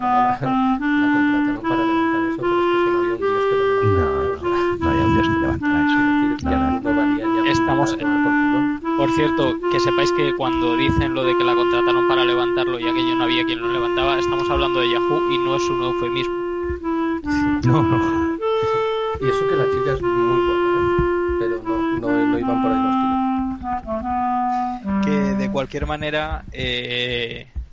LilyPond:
\new Staff \with { instrumentName = "clarinet" } { \time 4/4 \tempo 4 = 75 b8 c'8 d'4 e'4 f'4 | g'4. f'8 e'4 d'4 | c'8 d'8 e'4 d'4 e'4 | f'4 e'4 f'2 |
e'4 f'2.~ | f'4 e'8 d'8 e'4 a'4 | g'4 f'2 e'8 d'8 | c'4. b16 a16 b4 g4 | }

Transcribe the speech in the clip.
pava la, contrataron para levantar eso, pero es que eso no había un dios que lo levantara. No, no, había un dios que levantara eso. Quiero decir, ya no valía ya Estamos... para tomar por culo. Por cierto, que sepáis que cuando dicen lo de que la contrataron para levantarlo ya que yo no había quien lo levantaba, estamos hablando de Yahoo y no es un eufemismo. Sí. No, no. Sí. Y eso que la chica es muy guapa, ¿eh? Pero no, no, no iban por ahí los tiros. Que de cualquier manera, eh,